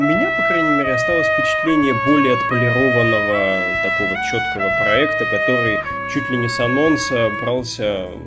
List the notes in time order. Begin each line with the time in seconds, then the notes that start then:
0.00 E5
0.83 D#5
1.67 C#5
2.50 D#5
3.32 E5
4.15 F#5
4.58 E5
4.99 D#5
5.84 C#5